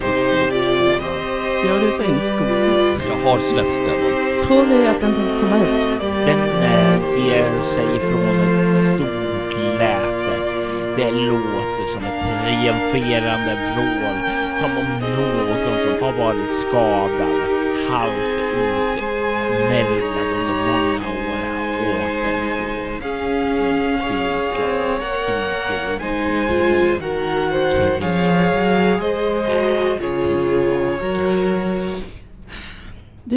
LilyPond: <<
  \new Staff \with { instrumentName = "violin" } { \time 4/4 \tempo 4 = 60 c''8 d''8 dis''4 d''4 c''4~ | c''4 dis''4 d''4 c''4~ | c''4 d''2 ais'4 | f''4 g''2 dis''4 |
ais'2 gis''2 | ais''4 gis''2 f''4~ | f''4 fis''4 gis''4 fis''4 | f''4 dis''4 cis''2 | }
  \new Staff \with { instrumentName = "violin" } { \time 4/4 g'4 c''4 b'4 g'4~ | g'4 fis'4 g'2 | f'1 | ais'2. gis'4~ |
gis'8 g'4. gis'4 c''4 | cis''4 c''2 gis'4 | cis''2 c''4 ais'8 c''8 | cis''4 c''4 gis'4 ais'4 | }
  \new Staff \with { instrumentName = "viola" } { \time 4/4 dis'8 f'8 g'4. f'8 dis'4~ | dis'8 d'8 c'4 ais2 | a4 ais2. | d'4 dis'4 cis'4 dis'4~ |
dis'2. gis'4~ | gis'8 g'8 dis'2 cis'4 | gis'4 ais'4 dis'8 f'8 fis'4 | gis'4. fis'8 f'4 fis'4 | }
  \new Staff \with { instrumentName = "cello" } { \time 4/4 c4 c'4 g4 c4 | c'8 ais8 a4 g8 f8 dis4 | f4 ais,2. | ais4 dis'4 ais4 c'8 cis'8 |
dis'2 c'4 gis4 | dis'4 gis2 cis'4~ | cis'8 c'8 ais4 gis4 dis4 | f8 fis8 gis4 cis4 fis4 | }
>>